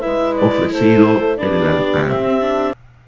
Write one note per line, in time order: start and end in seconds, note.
0.00 0.73 G#3
0.00 1.37 E4
0.00 0.69 B4
0.00 0.34 E5
0.35 0.69 D5
0.71 1.38 A3
0.71 1.39 A4
0.71 1.37 C5
1.37 2.06 B3
1.37 2.05 D4
1.37 2.73 G4
1.37 2.05 D5
2.05 2.39 C4
2.05 2.73 C4
2.05 2.73 E5
2.41 2.73 D4